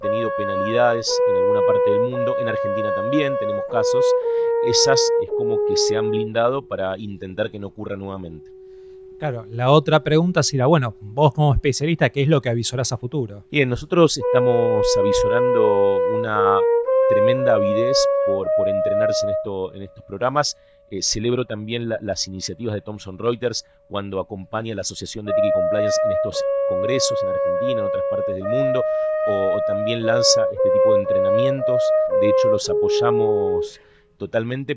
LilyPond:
\new Staff \with { instrumentName = "horn" } { \time 4/4 \tempo 4 = 57 cis''4 b'4 cis''4. b'8 | ais'4 gis'4 fis'2~ | fis'1~ | fis'4. b'2 ais'8 |
c''8 cis''4 dis''4 cis''4.~ | cis''1 | dis''4 cis''2 dis''4~ | dis''8 cis''8 c''8 cis''8 dis''8 c''8 gis'4 | }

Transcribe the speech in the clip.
tenido penalidades en alguna parte del mundo, en Argentina también tenemos casos, esas es como que se han blindado para intentar que no ocurra nuevamente. Claro, la otra pregunta será, bueno, vos como especialista, ¿qué es lo que avisorás a futuro? Bien, nosotros estamos avisorando una tremenda avidez por, por entrenarse en, esto, en estos programas. Eh, celebro también las iniciativas de Thomson Reuters cuando acompaña a la Asociación de y Compliance en estos congresos en Argentina, en otras partes del mundo, o, también lanza este tipo de entrenamientos. De hecho, los apoyamos totalmente